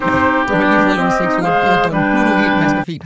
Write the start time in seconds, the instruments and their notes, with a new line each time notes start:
0.00 bassoon C4, clarinet D#4, oboe G4, flute C5
0.46 bassoon B3, clarinet D4, flute D5
0.97 bassoon C4, clarinet C4, flute D#5
1.22 clarinet D#4
1.41 bassoon G#3, clarinet G#4, oboe C5, flute F5
1.90 bassoon G3, clarinet D4, oboe B4, flute G5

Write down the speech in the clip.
Ja. Du har lige fået lov i seks uger, you're done. Nu er du helt frisk Ja. og fint.